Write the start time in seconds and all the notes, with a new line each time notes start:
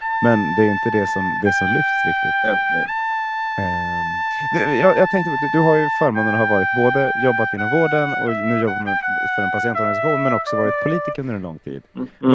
0.00 A5
1.45 G5
2.87 A5
6.13 G5
7.57 F#5
8.27 E5
8.66 F#5
8.86 G5
9.02 F#5
9.74 E5
10.46 D5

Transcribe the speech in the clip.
Men det är inte det som, det som lyfts riktigt. Ja, Um, jag, jag, tänkte, du, du har ju förmånen att ha varit både jobbat inom vården och nu jobbar med, för en patientorganisation, men också varit politiker under en lång tid. Mm. mm.